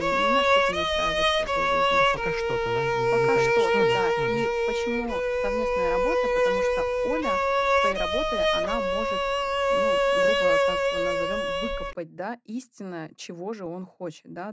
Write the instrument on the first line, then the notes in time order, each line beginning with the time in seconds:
violin
0.00 C#5
0.73 D#5
1.46 C#5
2.16 A#4
5.08 B4
7.22 C#5
7.95 D#5
8.66 C#5